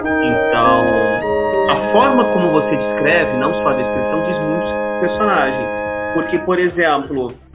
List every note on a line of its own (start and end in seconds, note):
0.00 0.29 D#4
0.00 6.48 D#4
0.00 0.61 A#4
0.00 0.63 G5
0.31 0.61 C#4
0.61 0.92 C4
0.61 1.20 C5
0.61 1.21 G#5
0.92 1.21 A#3
1.20 1.50 G#3
1.20 1.77 C#5
1.20 1.80 A#5
1.51 1.80 G3
1.77 6.48 G#3
1.77 6.48 C5
1.77 6.48 G#5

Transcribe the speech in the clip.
Então, a forma como você descreve, não só a descrição, diz muito personagem. Porque, por exemplo,